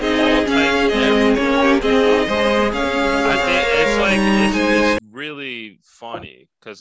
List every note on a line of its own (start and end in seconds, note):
0.00 0.45 C4
0.00 0.44 D#4
0.00 1.58 G#4
0.00 0.46 D#5
0.44 0.90 C#4
0.44 0.92 C#4
0.44 0.88 F5
0.88 1.37 G#3
0.88 1.37 C4
0.88 1.33 D#5
1.34 1.82 A#3
1.34 1.80 C#4
1.34 1.80 C#5
1.61 1.81 G4
1.80 2.02 C4
1.80 2.27 C4
1.80 2.26 G#4
1.80 2.71 D#5
2.05 2.28 D#4
2.26 2.72 G#3
2.26 3.62 G#4
2.26 2.71 C5
2.72 3.40 C#4
2.72 4.54 C#5
2.72 4.08 F5
3.40 3.62 C4
3.62 3.85 A#3
3.62 4.07 A#4
3.85 4.06 G#3
4.06 4.51 G3
4.06 4.98 D#4
4.06 4.53 A#5
4.52 4.97 G#3
4.52 4.98 C5
4.52 4.98 G#5